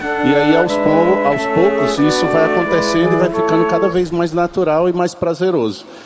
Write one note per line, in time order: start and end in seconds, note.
0.00 0.66 D4
0.00 1.33 D4
0.00 0.66 A4
0.00 0.66 F#5
0.66 1.32 G#3
0.66 1.32 B4
0.66 1.97 E5
1.33 1.95 A3
1.33 1.99 C#4
1.33 1.65 A4
1.65 1.98 G#4
1.95 2.28 B3
1.95 2.61 D4
1.95 2.64 F#4
1.95 3.29 D5
2.28 2.61 A3
2.61 2.96 G#3
2.61 3.93 E4
2.61 2.98 B4
2.97 3.30 E3
2.97 3.30 G#4
3.30 3.97 A3
3.30 3.96 A4
3.30 3.98 C#5